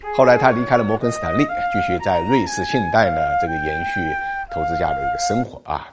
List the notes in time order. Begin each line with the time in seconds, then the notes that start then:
0.02 G#4
0.49 C#5
1.00 D#5
1.48 F5
1.99 A#5
2.46 G#5
3.00 F5
3.46 G5
4.48 F5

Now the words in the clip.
后来他离开了摩根斯坦利，继续在瑞士信贷呢这个延续投资家的一个生活啊。